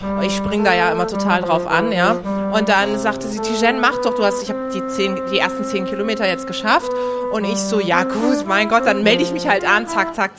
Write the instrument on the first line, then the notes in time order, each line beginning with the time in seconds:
bassoon
0.01 G3
0.56 A3
1.11 G3
1.39 F3
1.67 E3
1.93 F3
2.23 G3
2.77 C3
3.35 A3
3.88 B3
4.45 C4
6.79 B3
7.39 G3
7.90 C4
8.19 D4
8.44 E4
8.76 C4
9.02 F3
9.56 F4
9.86 E4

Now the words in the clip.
Ich spring da ja immer total drauf an, ja. Und dann sagte sie, Tijen, mach doch, du hast, ich habe die zehn, die ersten zehn Kilometer jetzt geschafft. Und ich so, ja gut, mein Gott, dann melde ich mich halt an, zack, zack,